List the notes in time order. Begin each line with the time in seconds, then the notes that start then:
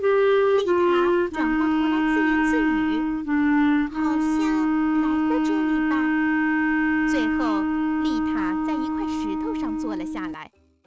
0.00 G4
0.64 F4
1.31 D#4
3.24 D4
3.90 D#4